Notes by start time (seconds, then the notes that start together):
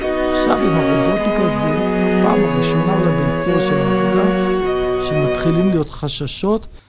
0.00 B3 D#4 F#4 D#5
0.57 A#3 C#4
1.16 G#3 B3 G#4
1.75 F#3
2.30 E3 C#5
3.45 F#3 A#3 F#4
4.63 B2 F#3 D#5